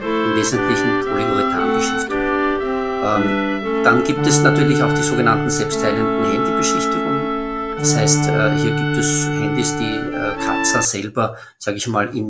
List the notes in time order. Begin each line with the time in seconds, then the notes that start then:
0.00 A3 E4 A4 C5
0.51 B3 D4 G4 D5
1.04 C4 E5
1.53 A3 A4 F#5
2.07 B3 D4 G4 D5
2.59 C4 E5
3.09 G3 D4 B4
3.61 A3 C#4 A4
4.14 D3 D4 F#5
5.69 A3 C#4 E5
7.76 D3 D4 F#5
9.82 D4
10.11 G5
10.33 C#4 E4 A5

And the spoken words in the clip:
im Wesentlichen Polyurethanbeschichtungen. Ähm, dann gibt es natürlich auch die sogenannten selbstheilenden Handybeschichtungen. Das heißt, äh, hier gibt es Handys, die äh, Kratzer selber, sage ich mal, in